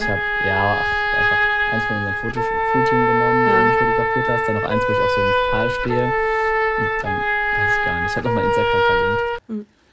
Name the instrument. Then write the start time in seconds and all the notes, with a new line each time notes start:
oboe
0.00 G#4
2.35 A4
4.70 B4
5.88 A4
7.04 G#4
8.24 A#4